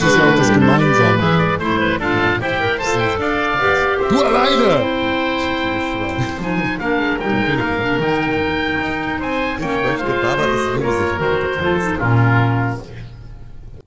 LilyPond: <<
  \new Staff \with { instrumentName = "oboe" } { \time 4/4 \tempo 4 = 150 b'4. c''8 d''4 e''8 d''8 | c''4 f''4 g''4 a''8 g''8 | f''2 e''2 | g''1 |
gis''4 f''4 g''4 f''4 | g''2. gis''4 | g''4 f''4 dis''4 cis''4 | c''2 ais'2 | }
  \new Staff \with { instrumentName = "oboe" } { \time 4/4 fis'4 g'8 a'8 b'2 | c''8 b'8 a'4 g'4 c''4 | d''2 c''2~ | c''1~ |
c''4 ais'2.~ | ais'2. c''4 | cis''4 c''2 ais'4~ | ais'4 a'4 f'2 | }
  \new Staff \with { instrumentName = "clarinet" } { \time 4/4 d'2 g'4 gis'4 | e'4 f'4 c''8 ais'8 a'4~ | a'4 g'2. | e'1 |
dis'4 d'4 dis'4. d'8 | dis'1 | cis'8 dis'8 f'4 fis'4 f'4 | fis'4 f'8 dis'8 cis'2 | }
  \new Staff \with { instrumentName = "double bass" } { \time 4/4 b8 a8 g4. f8 e4 | a4 d'4 e'4 f'8 e'8 | d'4 b4 c'2~ | c'1 |
f4 ais8 gis8 g8 gis8 ais4 | dis2 dis'4 c'4 | ais4 gis4 a4 ais4 | dis4 f4 ais,2 | }
>>